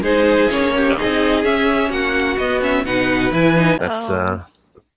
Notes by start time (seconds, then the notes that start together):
0.00 G#3 D#4 G#4 C5
0.49 A#3 C#4 C#5
0.76 G4
0.97 C4 D#4 G#4 D#5
1.44 C#4 E5
1.89 A#3 F#4 F#5
2.37 B3 D#5
2.61 C#4 E5
2.85 B2 D#4 B4 F#5
3.31 E3 E4 G#5
3.55 D#4